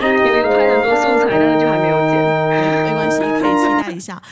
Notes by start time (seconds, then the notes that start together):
0.00 C4 D#4 G4 D#5
0.24 A#3
0.42 G#3 C5 F5
0.86 A#3 D4 A#4
1.29 D#3 D#4 G5
3.02 D#4
3.20 G#5
3.41 D4 F4 A#5